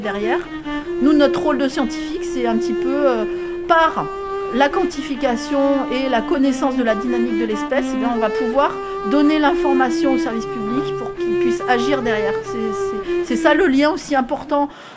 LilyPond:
\new Staff \with { instrumentName = "viola" } { \time 4/4 \tempo 4 = 140 g'8 f'8 dis'8 d'8 f'2 | dis'4 f'2.~ | f'4 g'2 f'8 dis'8 | d'2. c'4 |
g'8 f'8 e'8 d'8 c'4 a'4 | g'2 f'4 e'4 | g'2 f'4 g'4 | a'4 g'4. f'8 e'4 | }